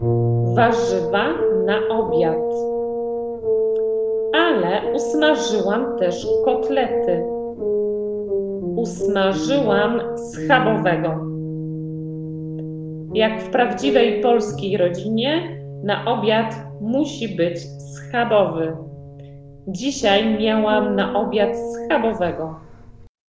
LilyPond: \new Staff \with { instrumentName = "tuba" } { \time 4/4 \tempo 4 = 87 ais,4 ais4 a4 ais4~ | ais4 a2 ais4~ | ais4 a4 ais4 gis4 | g8 f8 g8 dis8 ais4 dis4~ |
dis2. fis4 | gis4 cis2.~ | cis1~ | cis4 cis'4 b4 ais4 | }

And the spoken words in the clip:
warzywa na obiad. Ale usmażyłam też kotlety. Usmażyłam schabowego. Jak w prawdziwej polskiej rodzinie, na obiad musi być schabowy. Dzisiaj miałam na obiad schabowego.